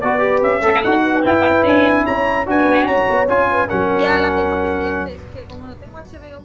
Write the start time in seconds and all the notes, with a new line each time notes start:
0.00 B3 F#4 B4 D5
0.19 G4
0.42 C#4 E5
0.61 A4
0.83 D#4 F#4 F#5
1.02 B4
1.25 E4 G5
1.65 D4 G#5
2.04 C#4 C#5 A#5
2.46 D4 F#4 B4 G#5
2.85 C#4 C#5 A#5
3.09 B3
3.28 C#4 F4 G#5
3.50 B4
3.68 F#3 C#4 A#4 F#5